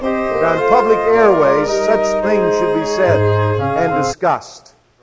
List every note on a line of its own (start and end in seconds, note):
0.00 0.28 C4
0.00 0.56 G4
0.00 1.11 C5
0.00 0.57 D#5
0.30 0.57 A#3
0.56 1.12 A3
0.56 1.66 F4
0.56 0.85 F5
0.86 1.13 D#5
1.12 1.40 A#3
1.12 2.22 A#4
1.12 1.66 D5
1.40 1.67 G#3
1.66 2.22 G3
1.66 3.57 D#4
1.66 2.21 D#5
2.21 3.05 G#3
2.21 4.13 G#4
2.21 2.76 C5
2.78 3.04 C#5
3.04 3.58 G#2
3.04 3.58 C5
3.57 4.13 C#3
3.57 3.85 C#4
3.57 4.13 F5
3.89 4.13 C4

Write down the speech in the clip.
that on public airways such things should be said and discussed